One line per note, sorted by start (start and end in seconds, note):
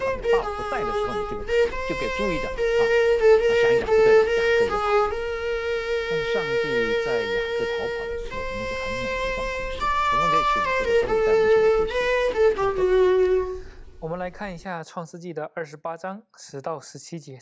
0.00 0.19 C5
0.23 0.42 A#4
0.42 1.48 G#4
1.48 1.69 A#4
1.71 2.56 C5
2.57 3.19 A#4
3.19 3.39 A4
3.39 3.82 A#4
3.87 4.26 A4
4.26 4.68 A#4
4.68 5.10 G#4
5.10 8.29 A#4
8.30 9.79 C5
9.80 10.65 D5
10.65 10.84 C5
10.84 11.06 A#4
11.07 11.90 A4
11.90 12.32 B4
12.34 12.55 A4
12.56 12.75 G4
12.75 13.60 F#4